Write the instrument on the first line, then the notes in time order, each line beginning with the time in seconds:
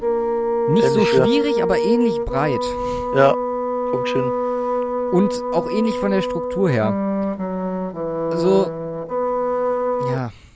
bassoon
0.00 A#3
2.26 B3
6.79 G3
7.37 F#3
7.92 E3
9.08 B3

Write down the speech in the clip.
nicht so Ähnlich, ja. schwierig, aber ähnlich breit. Ja, kommt hin. Und auch ähnlich von der Struktur her. So, ja,